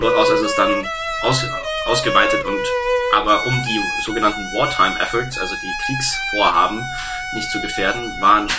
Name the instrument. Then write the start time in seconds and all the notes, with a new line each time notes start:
violin
0.01 B4
0.42 C#5
0.83 E5
1.63 D#5
2.03 C#5
2.43 B4
3.27 F#5
3.65 G#5
4.08 F#5
5.32 G#5
6.11 G5
6.54 F#5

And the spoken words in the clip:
dort aus ist es dann aus, ausgeweitet und aber um die sogenannten Wartime Efforts, also die Kriegsvorhaben, nicht zu gefährden, waren